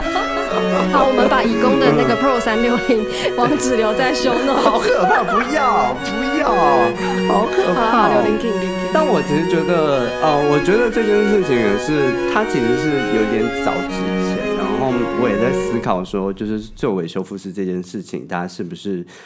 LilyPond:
<<
  \new Staff \with { instrumentName = "violin" } { \time 4/4 \tempo 4 = 121 e''4 dis''8 e''16 fis''16 dis''4 cis''4 | e''4 fis''4 dis''2~ | dis''2. f''4 | fis''4 gis''4 ais''4 gis''4~ |
gis''4 ais''2. | gis''2 fis''4 gis''4~ | gis''4 fis''2 f''4 | dis''2 cis''2 | }
  \new Staff \with { instrumentName = "violin" } { \time 4/4 dis''8 cis''4. c''4 gis'4 | cis''2 b'2~ | b'1 | cis''4 b'4 ais'4 dis''4 |
cis''2. ais'4 | dis''4 cis''8 b'8 ais'4 dis''4 | cis''8 b'8 ais'4 gis'2 | ais'4 gis'8 fis'8 f'4 ais'4 | }
  \new Staff \with { instrumentName = "viola" } { \time 4/4 e'8 gis'8 a'8 dis'8 gis'8 fis'8 e'4 | gis'4 fis'2.~ | fis'2. gis'4 | cis'4 f'4 fis'2 |
f'4 fis'2.~ | fis'4 f'4 fis'2 | f'4 fis'4 dis'4 cis'4~ | cis'4 c'4 cis'4 fis'4 | }
  \new Staff \with { instrumentName = "cello" } { \time 4/4 cis'4 fis4 gis4 cis4 | cis'8 b8 ais4 b2~ | b2 ais4 gis4 | ais4 gis4 fis4 b4 |
cis'4 fis2. | b4 cis'4 dis'8 cis'8 b4 | cis'4 dis'4 c'4 cis'4 | fis4 gis4 ais8 gis8 fis8 gis8 | }
>>